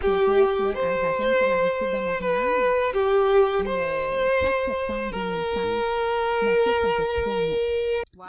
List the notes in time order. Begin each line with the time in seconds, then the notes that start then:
0.01 G4
0.74 C5
2.20 B4
2.93 G4
3.65 C5
5.12 A#4